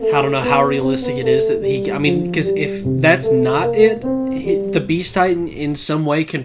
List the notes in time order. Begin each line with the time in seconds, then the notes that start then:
0.00 A3
0.42 B3
0.82 C4
1.02 B3
1.22 A3
1.61 G3
2.05 F3
2.43 G3
2.83 C3
3.22 A3
3.61 A#3
4.02 C4
4.45 G3